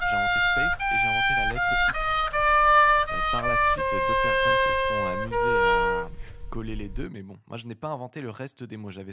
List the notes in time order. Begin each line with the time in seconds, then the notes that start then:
0.00 F5
0.79 G5
1.54 F5
1.93 D#5
2.32 D5
3.06 D#5
3.42 D5
3.77 C5
5.31 A#4